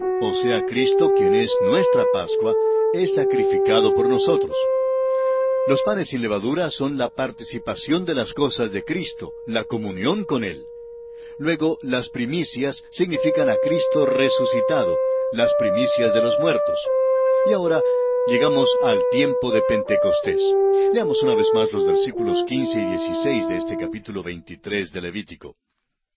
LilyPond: \new Staff \with { instrumentName = "horn" } { \time 4/4 \tempo 4 = 80 fis'4 g'4 b'4 a'4 | g'2 c''2 | ais'1~ | ais'1~ |
ais'4. c''2~ c''8~ | c''8 d''2 c''4 b'8~ | b'2 c''8 d''8 g'4 | a'4 g'8 f'8 e'2 | }